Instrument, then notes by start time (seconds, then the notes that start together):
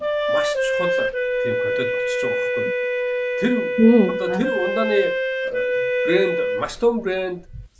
clarinet
0.00 D5
0.55 C5
1.12 B4
4.41 C5
5.52 B4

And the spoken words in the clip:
маш чухал тийм контент болчихж байгаа байхгүй юу? Тэр одоо тэр ундааны брэнд маш том брэнд